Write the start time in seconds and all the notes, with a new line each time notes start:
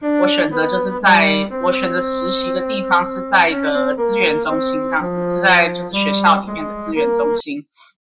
0.01 D4
0.50 B3
1.03 G3
1.49 C4
3.48 C#4
3.72 C4
3.96 A#3
4.47 C4
5.00 F3
5.92 G3
6.46 G#3
6.94 A#3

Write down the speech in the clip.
我选择就是在我选择实习的地方是在一个资源中心这样子，是在就是学校里面的资源中心。